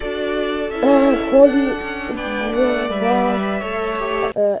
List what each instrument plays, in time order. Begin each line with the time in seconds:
0.00 cello D4, viola F#4, violin A4 D5
0.69 cello C#4, viola E4, violin E5
1.43 cello D4, viola D4, violin F#5
1.81 cello C#4
2.14 cello B3, violin D5 G5
2.53 cello A3, violin F#5
2.89 cello G3, viola B4, violin E5
3.60 cello A3, viola A4, violin C#5
3.99 viola G4